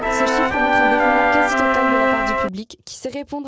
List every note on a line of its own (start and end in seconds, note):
0.00 0.53 C4
0.00 0.51 E4
0.00 0.49 A4
0.00 0.26 E5
0.27 0.51 F#5
0.49 1.51 B3
0.49 1.50 D4
0.49 2.49 G4
0.49 0.99 G5
0.99 1.49 F5
1.49 2.49 C4
1.49 2.49 E5